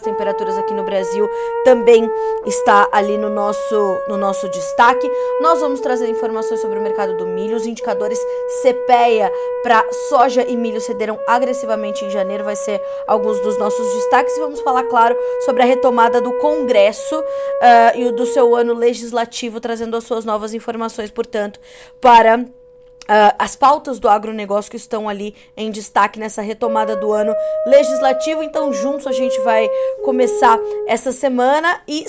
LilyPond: \new Staff \with { instrumentName = "horn" } { \time 4/4 \tempo 4 = 62 a'4 ais'4 a'8 b'8 cis''4~ | cis''4 b'4 a'2 | b'2.~ b'8 cis''8~ | cis''4. b'4. ais'8 b'8~ |
b'4. cis''4 ais'4 b'8~ | b'1~ | b'2.~ b'8 cis''8 | dis''4. cis''8 c''4 gis'4 | }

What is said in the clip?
temperaturas aqui no Brasil também está ali no nosso, no nosso destaque. Nós vamos trazer informações sobre o mercado do milho. Os indicadores CPEA para soja e milho cederam agressivamente em janeiro. Vai ser alguns dos nossos destaques e vamos falar, claro, sobre a retomada do Congresso uh, e do seu ano legislativo, trazendo as suas novas informações, portanto, para Uh, as pautas do agronegócio que estão ali em destaque nessa retomada do ano legislativo. Então, juntos a gente vai começar essa semana e